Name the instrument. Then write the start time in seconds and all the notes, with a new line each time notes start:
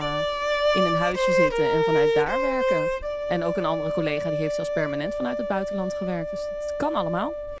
violin
0.00 D5
1.15 C5
1.50 A#4
2.27 C5
3.02 D5